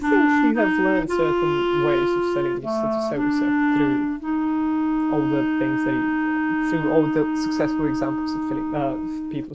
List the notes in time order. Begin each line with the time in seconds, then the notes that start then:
0.01 D4
0.53 D#4
1.07 F4
2.61 A3
3.14 D4
4.19 D#4